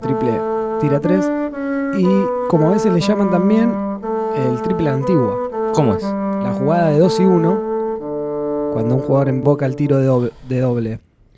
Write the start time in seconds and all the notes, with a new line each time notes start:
0.00 A3
1.01 D4
1.50 C#4
2.02 B3
2.52 A3
2.99 G3
4.01 A3
4.99 B3
5.50 A3
6.00 G3
7.00 A3
7.99 D3